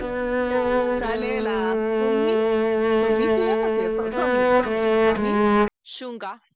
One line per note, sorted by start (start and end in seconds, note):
0.00 1.02 B3
1.02 4.11 A3
4.11 4.63 B3
4.64 5.15 A3
5.16 5.68 G#3